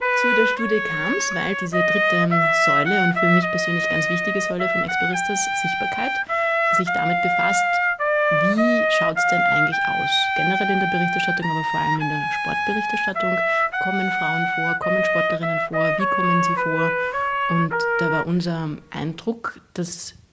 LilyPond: \new Staff \with { instrumentName = "trumpet" } { \time 4/4 \tempo 4 = 105 b'4 cis''2 dis''4 | e''4 fis''8 e''8 dis''2 | e''8 fis''8 g''2 e''4 | f''2 d''4 dis''4 |
f''4 g''2. | ais''4 gis''2 e''4 | fis''2 dis''4 e''8 dis''8 | cis''4 b'4 cis''4 ais'4 | }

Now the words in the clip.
Zu der Studie kam es, weil diese dritte Säule und für mich persönlich ganz wichtige Säule von Experistas Sichtbarkeit sich damit befasst, wie schaut es denn eigentlich aus? Generell in der Berichterstattung, aber vor allem in der Sportberichterstattung. Kommen Frauen vor, kommen Sportlerinnen vor, wie kommen sie vor? Und da war unser Eindruck, dass